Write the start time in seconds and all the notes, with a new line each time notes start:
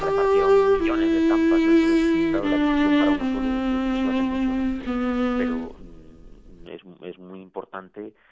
0.00 G4
0.80 E4
2.42 D4
3.18 C4
4.85 B3